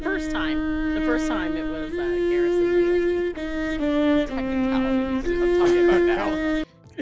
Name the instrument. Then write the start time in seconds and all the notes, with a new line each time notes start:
viola
0.00 D#4
1.91 F4
3.35 D#4
3.79 D4
4.29 C4
5.24 F4
6.19 D#4